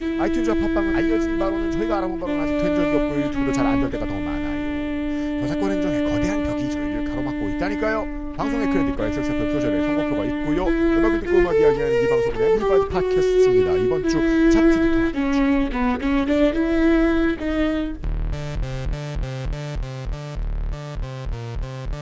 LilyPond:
\new Staff \with { instrumentName = "viola" } { \time 4/4 \tempo 4 = 107 e'1 | d'2 cis'4 d'4~ | d'1~ | d'2. cis'4 |
d'2. e'4 | f'8 a'8 ais'4 a'8 g'8 fis'4~ | fis'4 e'2 cis'4 | b8 cis'8 d'8 e'4. dis'4 | }